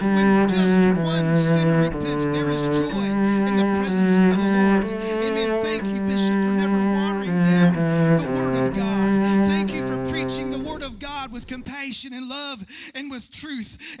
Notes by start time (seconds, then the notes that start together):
0.00 G3
0.48 F#3
0.95 E3
1.92 D3
2.92 G3
3.87 F#3
4.35 G3
4.82 A3
5.80 G3
7.25 F3
7.74 E3
8.24 C3
8.71 G3
9.68 C3